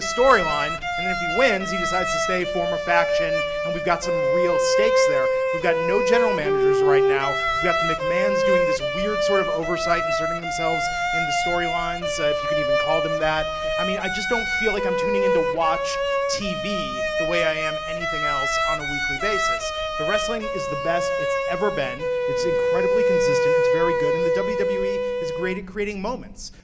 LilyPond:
\new Staff \with { instrumentName = "violin" } { \time 4/4 \tempo 4 = 75 e''4 f''4 e''4 d''4~ | d''4 c''2 b'4 | g'4 e''4 c''4 d''4 | e''4 f''2 d''4~ |
d''8 dis''4 fis''4 b'4 cis''8~ | cis''8 dis''2 e''4 fis''8 | e''8 dis''4 cis''2 b'8~ | b'1 | }